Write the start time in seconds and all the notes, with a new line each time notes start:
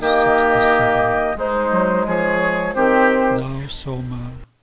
0.00 D#3 A#3 G4 D#5
1.35 G#3 D#4 C5
1.71 F#3
2.06 F3 G#4 C#5
2.74 D#3 C4 G4 C5